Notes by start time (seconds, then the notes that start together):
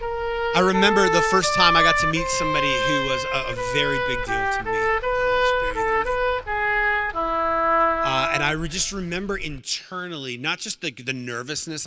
0.00 A#4
0.72 A4
1.42 D5
2.15 C5
3.56 B4
4.27 G4
4.65 A4
5.02 B4
5.75 A4
6.05 B4
6.46 G#4
7.13 E4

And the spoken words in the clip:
I remember the first time I got to meet somebody who was a, a very big deal to me. I'll spare you their name. Uh, and I re- just remember internally, not just the, the nervousness.